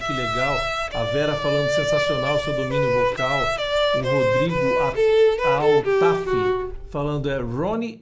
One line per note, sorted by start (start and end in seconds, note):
0.00 0.90 E5
0.91 2.70 D5
2.70 3.14 B4
3.17 3.58 E5
3.58 4.02 D5
4.03 4.48 C5
4.49 4.94 B4
4.96 5.38 A4
5.38 5.60 B4
5.61 5.84 A4
5.84 6.25 G4
6.25 6.70 F#4